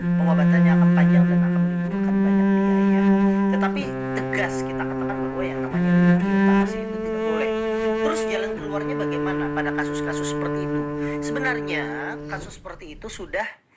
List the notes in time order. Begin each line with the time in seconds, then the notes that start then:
0.00 F3
1.90 G3
3.80 C3
5.73 F3
6.21 G3
6.66 A3
8.58 D3